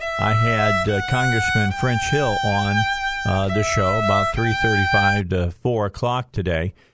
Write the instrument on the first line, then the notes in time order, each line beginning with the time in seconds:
violin
0.00 E5
0.88 F#5
1.70 G5
3.48 E5
4.36 G5